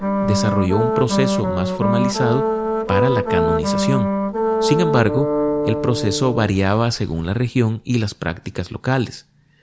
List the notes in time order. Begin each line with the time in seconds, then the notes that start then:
0.00 G3
0.68 A3
1.08 G3
1.41 F#3
1.79 G3
2.13 A3
2.86 B3
3.24 A3
3.61 G3
4.32 A3
5.04 D3